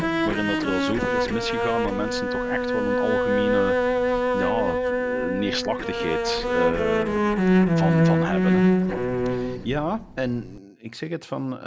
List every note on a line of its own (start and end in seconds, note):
0.00 0.31 E4
0.33 0.63 D#4
0.63 0.94 C#4
0.97 1.28 B3
1.29 1.88 A#3
1.88 5.79 B3
5.81 6.41 A#3
6.41 6.73 B3
6.77 7.06 A3
7.06 7.37 G#3
7.37 7.67 F#3
7.67 8.27 E3
8.27 8.89 F#3
8.95 9.57 B2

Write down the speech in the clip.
waarin dat er al zoveel is misgegaan dat mensen toch echt wel een algemene ja, neerslachtigheid uh, van, van hebben. Hè? Ja, en ik zeg het van.